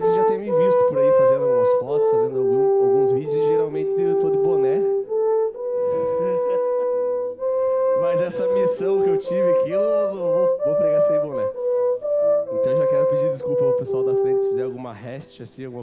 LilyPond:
\new Staff \with { instrumentName = "horn" } { \time 4/4 \tempo 4 = 130 a'4 b'4 c''4 b'4 | a'4 g'2 a'4 | g'2. a'4 | b'1 |
c''2 b'4 g'4 | c''4 d''4 c''4 d''4~ | d''8 c''8 b'4 d''4 c''4~ | c''4 b'4 g'2 | }